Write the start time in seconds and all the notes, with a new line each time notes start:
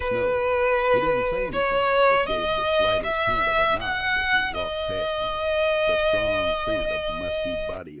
0.00 B4
1.52 C#5
2.26 D#5
3.03 E5
3.80 F#5
4.53 D#5